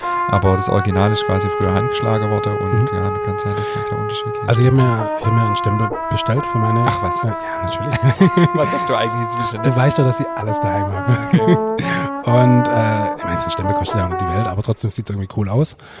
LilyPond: \new Staff \with { instrumentName = "trombone" } { \time 4/4 \tempo 4 = 132 f'4 fis'4 gis'2~ | gis'1~ | gis'2 g'8 f'8 dis'8 f'8~ | f'4 e'4 f'2 |
e'2 f'2~ | f'4 e'2 d'4 | cis'4 a4 cis'4 d'4~ | d'4 e'4 d'8 e'8 fis'4 | }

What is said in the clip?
Aber das Original ist quasi früher handgeschlagen worden und Mhm. ja, da kann sein, dass das da unterschiedlich Also ich habe mir, ich hab mir einen Stempel bestellt für meine. Ach, was? Ja, ja natürlich. Was hast du eigentlich inzwischen? du weißt doch, dass ich alles daheim habe. Okay. Und äh, ich meine, so ein Stempel kostet ja auch nicht die Welt, aber trotzdem sieht's irgendwie cool aus.